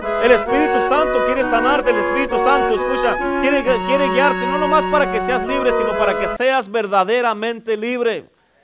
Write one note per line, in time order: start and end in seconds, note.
0.00 0.44 G#3
0.00 0.44 G#4
0.00 0.45 B4
0.00 0.46 E5
0.44 0.89 A#3
0.44 1.35 F#4
0.44 0.90 C#5
0.44 0.91 F#5
0.90 1.38 B3
0.90 1.36 B4
0.90 1.35 D#5
1.35 1.82 B2
1.35 1.82 D#4
1.35 1.83 F#4
1.35 1.80 B4
1.82 2.28 B3
1.82 2.29 F4
1.82 2.27 G#4
1.82 2.27 C#5
2.27 2.73 A#3
2.27 3.16 F#4
2.27 2.72 C#5
2.27 2.74 F#5
2.72 3.18 B3
2.72 3.17 D#5
2.72 3.64 G#5
3.16 3.63 C#4
3.16 3.62 F4
3.16 5.47 C#5
3.64 5.47 F#3
3.64 5.90 F#4
3.64 5.00 A#5
5.00 5.45 F#5
5.45 5.67 B3
5.45 6.36 B4
5.45 5.91 D#5
5.67 5.90 A#3
5.90 6.36 G#3
5.90 6.35 G#4
5.90 6.36 E5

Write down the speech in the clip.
El Espíritu Santo quiere sanarte, el Espíritu Santo, escucha, quiere, quiere guiarte, no nomás para que seas libre, sino para que seas verdaderamente libre.